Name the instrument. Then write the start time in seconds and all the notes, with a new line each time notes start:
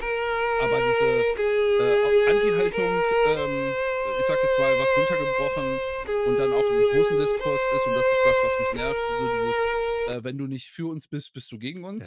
violin
0.00 A#4
1.36 G#4
2.72 A#4
3.35 C5
6.06 G#4
7.39 C5
8.76 A#4